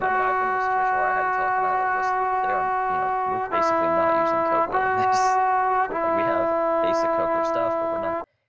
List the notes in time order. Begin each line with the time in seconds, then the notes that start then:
0.00 F#4
3.51 E4
4.72 F#4
5.91 E4